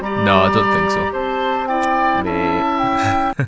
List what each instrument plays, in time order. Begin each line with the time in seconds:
0.00 bassoon G3, clarinet G4, oboe D5, flute A#5
1.12 bassoon C4, oboe C5, flute A5
1.67 clarinet E4, oboe D5, flute G5
2.25 bassoon C#4, oboe E5, flute A5
2.78 flute G5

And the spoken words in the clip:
No, I don't think so. Mate.